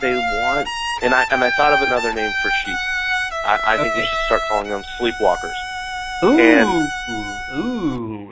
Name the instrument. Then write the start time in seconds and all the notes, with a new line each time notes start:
violin
0.00 F5
0.65 A#5
1.01 A5
1.29 G5
1.96 A5
2.16 G5
2.65 F#5
3.30 E5
4.64 F#5